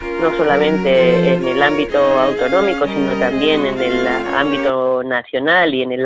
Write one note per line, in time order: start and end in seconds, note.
0.00 0.48 A#3
0.00 0.95 C#4
0.00 0.48 F4
0.00 0.92 A#4
0.48 0.96 F#3
0.48 0.92 A#4
0.92 1.41 F3
0.92 1.88 F4
0.92 1.40 A4
0.92 1.40 C5
1.41 1.89 A#3
1.41 1.88 A#4
1.41 1.88 C#5
1.88 2.37 C4
1.88 2.36 D#4
1.88 2.83 G#4
1.88 2.36 D#5
2.36 3.31 C#4
2.36 2.84 C#4
2.36 2.84 F5
2.84 3.31 G3
2.84 3.30 A#4
2.84 3.76 D#5
3.30 3.79 G#3
3.30 4.25 C4
3.30 3.54 G#4
3.54 3.76 F#4
3.76 4.26 A3
3.76 4.47 F4
3.76 4.23 F5
4.23 4.70 A#3
4.23 4.70 C#4
4.23 4.70 C#5
4.50 4.70 G4